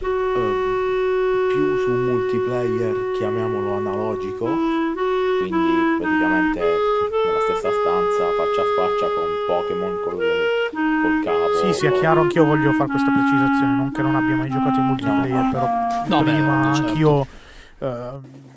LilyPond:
\new Staff \with { instrumentName = "clarinet" } { \time 4/4 \tempo 4 = 112 fis'1~ | fis'1~ | fis'16 e'4 fis'4 e'4 dis'8.~ | dis'16 gis'4 a'4 gis'4.~ gis'16~ |
gis'2. ais'4 | dis'4 gis'4 fis'8 f'8 dis'4 | cis'2 dis'4 c'4 | cis'8 c'8 ais4 dis'2 | }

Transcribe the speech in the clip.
eh, più su un multiplayer, chiamiamolo analogico, quindi praticamente nella stessa stanza, faccia a faccia con Pokémon col, col cavo. Sì, sia o- chiaro, anch'io voglio fare questa precisazione, non che non abbia mai giocato in multiplayer, No. però No, beh, prima ovvio, certo. anch'io... eh,